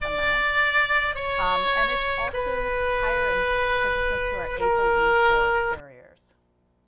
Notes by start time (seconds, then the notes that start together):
0.01 D5
1.15 C#5
2.33 B4
4.59 A#4